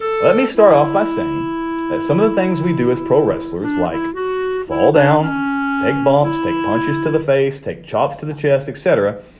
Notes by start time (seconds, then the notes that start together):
0.00 A4
0.54 E4
3.60 D4
3.89 E4
4.13 F#4
4.67 E4
4.91 D4
5.20 C#4
6.20 E4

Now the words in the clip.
Let me start off by saying that some of the things we do as pro wrestlers, like fall down, take bumps, take punches to the face, take chops to the chest, etc.,